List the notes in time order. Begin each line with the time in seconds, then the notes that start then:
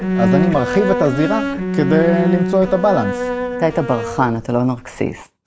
0.00 F#3
0.54 B3
1.06 C#4
1.57 F#3
2.64 B3
3.69 A#3